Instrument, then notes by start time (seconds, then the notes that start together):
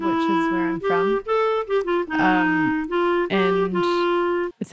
clarinet
0.00 E4
0.80 G4
1.25 A4
1.67 G4
1.84 F4
2.07 D#4
2.87 F4
3.30 G4
3.71 F4